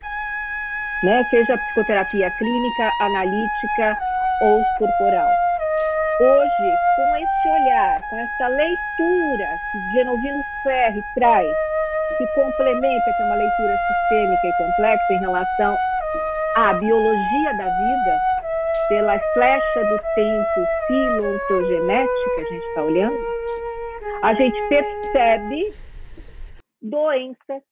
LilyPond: \new Staff \with { instrumentName = "flute" } { \time 4/4 \tempo 4 = 75 gis''2. ais''4 | gis''4 fis''4 f''4 dis''4 | f''4 g''4 gis''2~ | gis''2 dis''2 |
f''2. fis''4 | dis''4 gis''4 fis''4 e''4 | dis''4 e''4 dis''8 cis''8 b'4 | ais'2 gis'2 | }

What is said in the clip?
Né? Seja a psicoterapia clínica, analítica ou corporal hoje, com esse olhar, com essa leitura que Genovino Ferri traz, que complementa, que é uma leitura sistêmica e complexa em relação à biologia da vida, pela flecha do tempo filontogenética, a gente está olhando, a gente percebe doenças